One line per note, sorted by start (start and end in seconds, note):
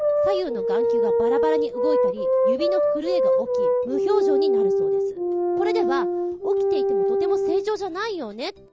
0.00 0.43 D5
0.47 1.72 A#4
1.72 2.15 B4
2.16 2.58 C5
2.58 3.01 D5
3.03 3.45 C5
3.45 3.88 B4
3.88 5.15 G4
5.15 6.40 F4
6.40 7.68 G4